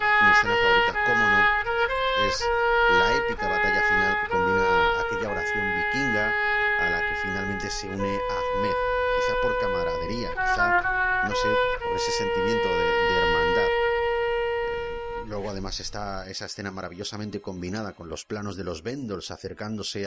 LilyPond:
\new Staff \with { instrumentName = "oboe" } { \time 4/4 \tempo 4 = 126 gis'4 ais'4 gis'4. ais'8 | c''4 ais'2 gis'4~ | gis'4 ais'2 gis'4~ | gis'1~ |
gis'8. b'2.~ b'16~ | b'4.~ b'16 fis'8 f'8 fis'4 b'16~ | b'8. ais'2.~ ais'16~ | ais'1 | }